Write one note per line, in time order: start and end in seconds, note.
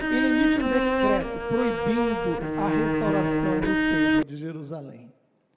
0.00 0.60 D#4
0.60 1.21 C4
1.21 2.41 A#3
2.41 3.62 D#3
3.66 4.23 D#4